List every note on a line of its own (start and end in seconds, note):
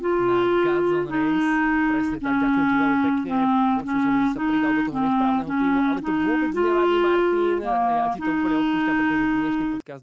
0.00 1.07 F4
1.07 2.16 D#4
2.21 3.26 C#4
3.26 3.81 C4
3.83 4.35 C#4
4.35 4.89 D#4
4.90 5.44 C4
5.44 5.99 C#4
6.01 6.53 D#4
6.53 7.62 F4
7.62 8.16 A#3
8.18 9.80 D#4